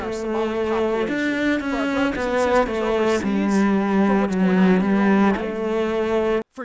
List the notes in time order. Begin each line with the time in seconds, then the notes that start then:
0.00 A3
1.07 D4
1.60 C#4
2.15 B3
2.66 A3
3.22 G3
4.29 F#3
4.81 G3
5.36 A3